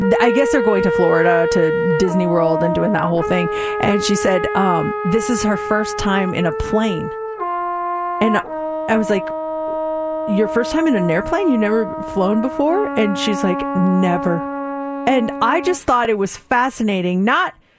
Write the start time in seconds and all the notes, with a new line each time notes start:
0.00 A#4
2.08 D#4
3.20 G#4
6.35 A4
7.39 F4
8.44 D#4
12.65 C#4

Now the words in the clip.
I guess they're going to Florida to Disney World and doing that whole thing." And she said, um, "This is her first time in a plane," and I was like. Your first time in an airplane? You never flown before? And she's like, never. And I just thought it was fascinating, not